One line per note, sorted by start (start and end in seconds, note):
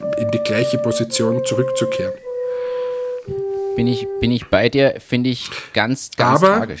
0.00 1.09 D5
1.10 2.19 C5
2.23 3.25 B4
3.25 4.34 G4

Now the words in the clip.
in die gleiche Position zurückzukehren. Bin ich, bin ich bei dir, finde ich ganz, ganz Aber tragisch.